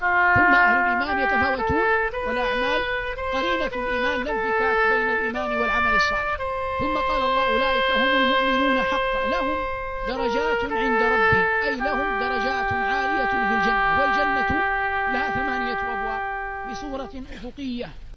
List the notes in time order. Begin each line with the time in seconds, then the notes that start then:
0.00 F4
1.06 G4
1.57 A4
2.12 B4
3.16 C5
3.71 B4
4.28 A4
5.34 D5
6.38 C5
10.15 A#4
10.69 A4
11.79 G4